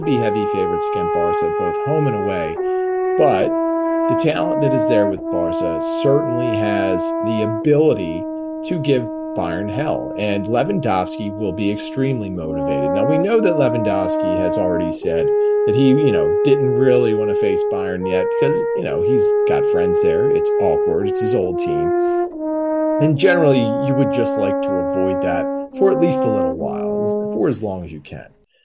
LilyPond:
\new Staff \with { instrumentName = "horn" } { \time 4/4 \tempo 4 = 70 gis'2. fis'4 | e'4 dis'4 e'2~ | e'4 dis'2.~ | dis'2~ dis'8 cis'4 dis'8~ |
dis'4. gis'2~ gis'8~ | gis'4 ais'4 gis'2~ | gis'8 fis'8 f'4 dis'4 cis'4~ | cis'2 c'4 gis4 | }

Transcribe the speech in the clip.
be heavy favorites against Barca, both home and away. But the talent that is there with Barca certainly has the ability to give Bayern hell. And Lewandowski will be extremely motivated. Now, we know that Lewandowski has already said that he, you know, didn't really want to face Bayern yet because, you know, he's got friends there. It's awkward. It's his old team. And generally, you would just like to avoid that for at least a little while, for as long as you can.